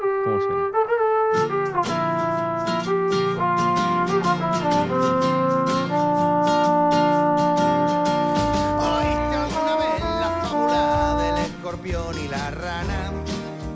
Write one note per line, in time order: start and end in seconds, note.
0.00 0.72 G4
0.72 0.85 A4
0.88 0.98 A#4
0.98 1.48 A4
1.49 1.74 G4
1.74 1.86 F4
1.88 2.86 E4
2.86 3.36 G4
3.38 4.08 F4
4.08 4.21 G4
4.23 4.36 F4
4.39 4.62 E4
4.62 4.87 D4
4.88 5.88 C4
5.88 9.51 D4
9.52 10.00 D#4
10.00 10.50 E4
10.50 11.50 D4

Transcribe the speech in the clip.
cómo suena. Escorpión y la rana?